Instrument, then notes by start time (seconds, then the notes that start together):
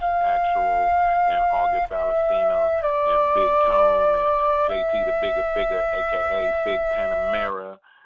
flute
0.00 F5
1.89 E5
2.82 D5
4.68 E5